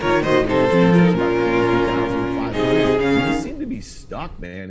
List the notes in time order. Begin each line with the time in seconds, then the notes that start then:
0.00 D#3 F4 A#4 C#5
0.22 F#4 C5 D#5
0.45 C3 D#4 A4 C5
0.71 F3 C4
0.92 F4 A#4
1.02 D#4
1.13 A#2 C#4 F4
2.51 C3 D#4 G#4 D#5
2.99 C#3 C#4 F5
3.19 D#3